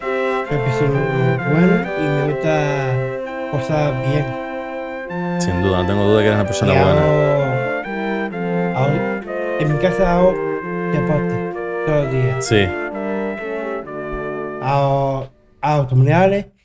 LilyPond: <<
  \new Staff \with { instrumentName = "trumpet" } { \time 4/4 \tempo 4 = 130 e''4 f''4 g''4 f''4 | g''4 e''2 g''4~ | g''2. a''4~ | a''2 g''8 f''8 e''4 |
f''4 g''4 f''2 | dis''4 d''4 c''2~ | c''4 d''4 e''4 f''4 | e''2 d''2 | }
  \new Staff \with { instrumentName = "horn" } { \time 4/4 c''1 | d''4 c''2.~ | c''1~ | c''4 d''2 c''4~ |
c''4 ais'4 a'4 ais'4 | c''4 ais'2 a'4~ | a'4 ais'4 g'4 f'4 | ais'4 a'8 g'8 fis'2 | }
  \new Staff \with { instrumentName = "horn" } { \time 4/4 g'4 a'4 g'4 a'4 | g'2. e'4~ | e'2. f'4~ | f'2 g'2 |
c'8 d'8 e'4 c'2 | f'2 g'4 f'4~ | f'2 e'8 g'8 d'4~ | d'4 cis'4 a2 | }
  \new Staff \with { instrumentName = "cello" } { \time 4/4 c'4 a4 e4 f4 | b4 c'2.~ | c'2. f4 | f'8 e'8 d'8 c'8 b4 c'8 ais8 |
a4 g4 f4 g4 | a4 ais4 dis4 f4~ | f4 ais2~ ais8 a8 | g4 a4 d2 | }
>>